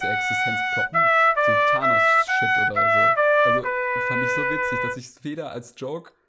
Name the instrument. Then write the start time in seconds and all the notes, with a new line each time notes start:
trumpet
0.00 F#5
0.93 E5
1.35 D5
1.81 E5
2.27 F#5
2.74 E5
3.16 D5
3.63 B4